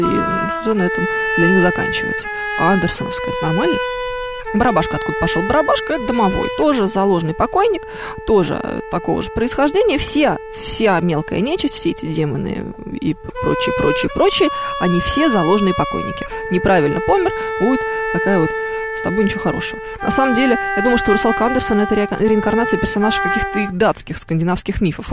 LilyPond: \new Staff \with { instrumentName = "oboe" } { \time 4/4 \tempo 4 = 81 e'4 a'2 gis'4 | b'2 a'2 | b'4 a'2.~ | a'1~ |
a'2 b'4 cis''4~ | cis''2 a'2~ | a'2. g'4~ | g'2 a'4 g'4 | }